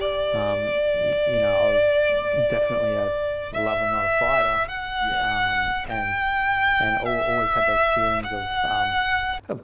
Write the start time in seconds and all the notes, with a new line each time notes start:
0.00 D5
3.52 E5
4.68 F#5
5.89 G5
7.05 E5
8.24 F#5